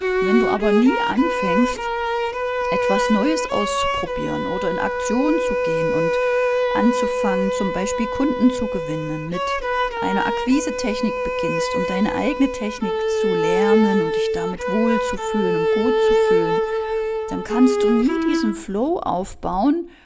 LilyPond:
\new Staff \with { instrumentName = "violin" } { \time 4/4 \tempo 4 = 103 fis'4 gis'8 ais'8 b'4 ais'4 | b'2 cis''4 b'4~ | b'1~ | b'1 |
cis''8 b'8 ais'4 b'2~ | b'2 a'2~ | a'4 b'4 a'2~ | a'2 gis'4 e'4 | }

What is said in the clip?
Und wenn du aber nie anfängst, etwas Neues auszuprobieren oder in Aktion zu gehen und anzufangen, zum Beispiel Kunden zu gewinnen, mit einer Akquisetechnik beginnst, um deine eigene Technik zu lernen und dich damit wohl zu fühlen und gut zu fühlen, dann kannst du nie diesen Flow aufbauen